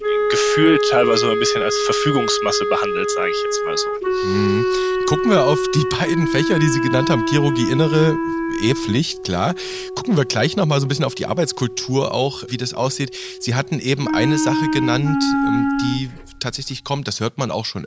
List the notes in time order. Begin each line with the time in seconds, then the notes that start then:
0.00 G#4
4.00 F#4
6.01 E4
9.00 F#4
14.01 D#4
15.00 C#4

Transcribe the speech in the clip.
gefühlt teilweise ein bisschen als Verfügungsmasse behandelt, sage ich jetzt mal so. Hm. Gucken wir auf die beiden Fächer, die Sie genannt haben, Chirurgie Innere, eh Pflicht, klar. Gucken wir gleich nochmal so ein bisschen auf die Arbeitskultur auch, wie das aussieht. Sie hatten eben eine Sache genannt, ähm, die tatsächlich kommt, das hört man auch schon